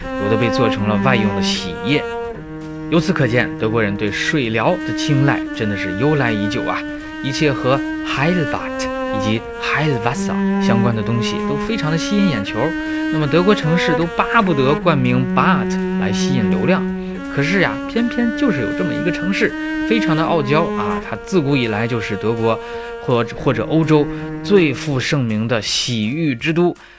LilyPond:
\new Staff \with { instrumentName = "cello" } { \time 4/4 \tempo 4 = 77 c'4 g4 ais4 dis4~ | dis2 dis'4 d'4~ | d'4 dis'4. d'8 c'4 | ais4 g4 gis4 cis'4 |
dis'4 cis'8 b8 ais8 gis8 fis4~ | fis2 cis'4 d'4~ | d'4 dis'4 gis4 ais4~ | ais2 dis2 | }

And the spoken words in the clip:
有的被做成了外用的洗液。由此可见，德国人对水疗的青睐真的是由来已久啊！一切和 Heilbad 以及 Heilwasser。相关的东西都非常的吸引眼球，那么德国城市都巴不得冠名 Bad 来吸引流量，可是呀，偏偏就是有这么一个城市，非常的傲娇啊，它自古以来就是德国或或者欧洲最负盛名的洗浴之都，